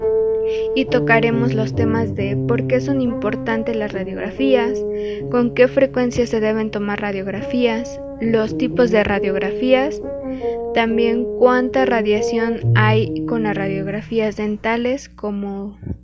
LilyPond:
\new Staff \with { instrumentName = "tuba" } { \time 4/4 \tempo 4 = 138 a2 d4 c4 | g,4 c2 c'4 | cis'4 fis4 gis2 | cis1~ |
cis4 cis'2 cis8 dis8 | f8 fis8 gis2 cis'8 c'8 | ais4 gis2 g8 gis8 | ais4 ais,4 dis2 | }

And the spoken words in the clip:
Y tocaremos los temas de por qué son importantes las radiografías, con qué frecuencia se deben tomar radiografías, los tipos de radiografías, también cuánta radiación hay con las radiografías dentales, como